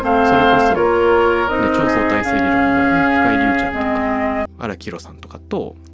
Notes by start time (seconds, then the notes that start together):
0.00 A3 C4 C5 F5
0.72 A#3 F4 A#4 C#5
1.48 C4 D#4 D#5
1.85 G#4
2.23 C#4 F5
3.72 G#3 C4 D#5